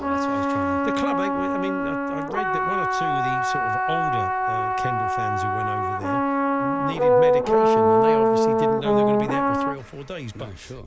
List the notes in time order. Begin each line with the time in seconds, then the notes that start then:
0.00 C#4
2.35 F#4
6.02 C#4
6.97 B3
7.46 A3
8.82 G#3
9.30 C#4